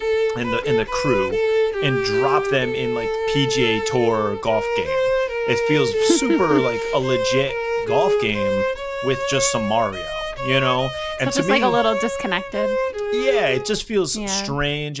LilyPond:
\new Staff \with { instrumentName = "violin" } { \time 4/4 \tempo 4 = 139 a'4 b'8 a'8 b'4 a'4 | g'2 a'2~ | a'2~ a'16 ais'4 c''8.~ | c''16 ais'4. a'8 ais'4.~ ais'16~ |
ais'16 c''4 ais'4 gis'4 c''8.~ | c''16 cis''2~ cis''8. dis''4 | cis''4 dis''4 cis''2~ | cis''4 c''4 gis'2 | }